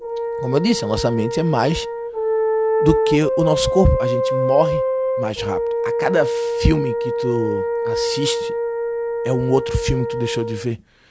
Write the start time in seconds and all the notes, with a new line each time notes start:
0.00 A#4
2.13 A4
3.21 C5
5.36 A#4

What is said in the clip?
como eu disse, a nossa mente é mais do que o nosso corpo. A gente morre mais rápido. A cada filme que tu assiste é um outro filme que tu deixou de ver.